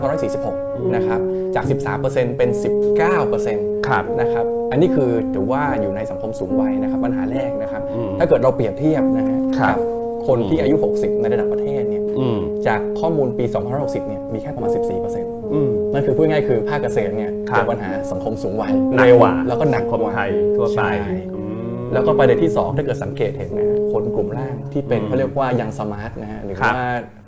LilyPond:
\new Staff \with { instrumentName = "tuba" } { \time 4/4 \tempo 4 = 74 cis'4 fis4 cis4 gis4~ | gis4 ais4 c'4 cis'4 | c'4 cis'2 c'4 | ais4 gis2.~ |
gis4 cis'4 ais4 gis4~ | gis2 cis'4 c'4 | ais4 gis4 fis4 gis4 | cis4 gis4 cis2 | }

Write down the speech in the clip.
2546 นะครับ จาก 13%เป็น 19%ครับนะครับอันนี้คือถือว่าอยู่ในสังคมสูงวัยนะครับปัญหาแรกนะครับ ถ้าเกิดเราเปรียบเทียบนะฮะครับกั คนที่อายุ 60 ในระดับประเทศเนี่ยอืมจากข้อมูลปี 2560 เนี่ยมีแค่ประมาณ 14%อืมนั่นคือพูดง่ายๆคือภาคเกษตรเนี่ยครับเจอปัญหาสังคมสูงวัยหนักเร็วกว่าแล้วก็หนักสังกคมว่าไทยทั่วไปใช่ อื มแล้วก็ประเด็นที่ 2 ถ้าเกิดสังเกตเห็นนะฮะคนกลุ่มล่างที่เป็นเขาเรียกว่ายังสมาร์ทนะฮะหรือครับว่า